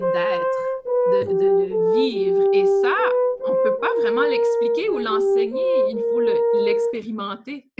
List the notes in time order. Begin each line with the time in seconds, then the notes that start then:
0.00 C5
0.85 B4
1.26 G4
1.70 A4
2.11 G4
2.95 B4
3.40 C5
3.79 A#4
4.85 G#4
5.08 G4
5.51 C5
5.92 A#4